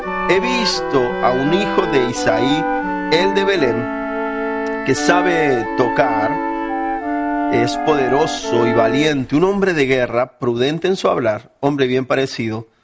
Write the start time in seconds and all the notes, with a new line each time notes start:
0.00 F#3 F#4 D5 A5
0.41 C5
0.71 E3 B4 G5
1.08 F#3
1.43 G3 E4
1.76 A3
2.12 B3 D4 F#5
2.48 G5
2.80 F#3 A4 A5
3.16 G3
3.52 A3 C#4 E5
4.90 D4 F#5
5.61 C#4 E4 A5
5.98 D4
6.31 E4
6.67 G5
7.00 D4 F5
7.70 B3 G#4
8.39 A3 C#4 A4 E5